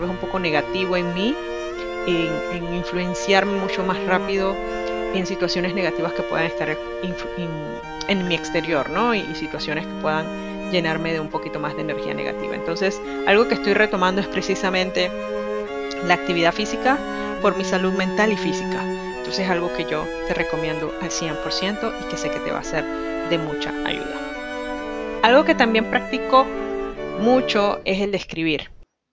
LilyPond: <<
  \new Staff \with { instrumentName = "violin" } { \time 4/4 \tempo 4 = 69 d''4. dis''8 f''4 d''4~ | d''8 dis''8 f''4 d''2~ | d''4 g''2 dis''4~ | dis''4 c''2 f''4 |
dis''2 f''4 fis''4 | a''2~ a''8 gis''4. | fis''2 e''4 fis''4~ | fis''4 e''2 d''4 | }
  \new Staff \with { instrumentName = "violin" } { \time 4/4 ais'2 c''4 ais'4~ | ais'4 c''4 ais'2~ | ais'1~ | ais'4 gis'2.~ |
gis'4 c''4 cis''2~ | cis''2 dis''4 b'4 | cis''4 d''4 a'2 | b'2 a'8 g'8 fis'4 | }
  \new Staff \with { instrumentName = "viola" } { \time 4/4 f'1 | g'4 f'2.~ | f'4 dis'2.~ | dis'2. cis'4 |
dis'4 gis'2 cis'4 | fis'2. e'4~ | e'4 d'4 e'4 d'4~ | d'2 cis'4 a4 | }
  \new Staff \with { instrumentName = "cello" } { \time 4/4 ais,4 ais4 a4 ais4 | a8 g8 a4 ais2~ | ais4 dis2 g4~ | g4 gis2 cis'4 |
c'4 gis4 cis'4 a8 gis8 | fis2 b4 e'4 | ais4 b4 cis'4 d'8 cis'8 | b8 a8 g4 a4 d4 | }
>>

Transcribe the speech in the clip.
vez un poco negativo en mí, en, influenciarme mucho más rápido en situaciones negativas que puedan estar en mi exterior, ¿no? Y, situaciones que puedan llenarme de un poquito más de energía negativa. Entonces, algo que estoy retomando es precisamente la actividad física por mi salud mental y física. Entonces, es algo que yo te recomiendo al 100% y que sé que te va a ser de mucha ayuda. Algo que también practico mucho es el de escribir.